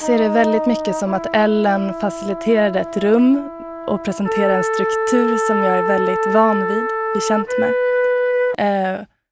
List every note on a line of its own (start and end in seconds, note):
0.00 1.04 D#4
1.04 4.25 E4
4.25 7.46 A4
7.47 8.54 B4